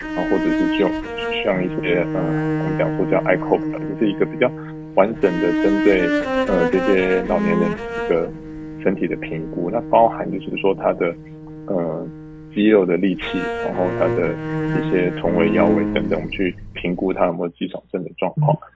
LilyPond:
\new Staff \with { instrumentName = "cello" } { \time 4/4 \tempo 4 = 118 dis'2 ais4 dis4~ | dis1~ | dis2~ dis16 dis'4. d'16~ | d'16 c'8 b8 c'8 ais8 gis4 ais8.~ |
ais16 dis2.~ dis8.~ | dis1~ | dis2 ais4 ais,4 | dis2 gis,2 | }